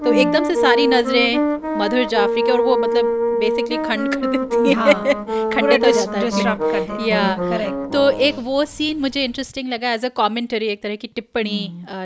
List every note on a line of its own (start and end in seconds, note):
0.00 0.53 D4
0.53 1.03 A#3
1.03 1.29 C4
1.32 1.58 D4
1.62 2.12 D#4
2.12 3.68 A#3
3.68 3.93 D#4
3.93 4.20 C#4
4.20 4.46 C4
4.49 4.74 A#3
4.74 5.26 G#3
5.26 5.78 A3
5.79 6.04 A#3
6.04 6.30 G#3
6.30 6.56 G3
6.58 6.84 D#3
6.88 7.09 G#3
7.09 7.35 F#3
7.36 7.61 F3
7.61 7.87 C#3
7.89 8.41 G#2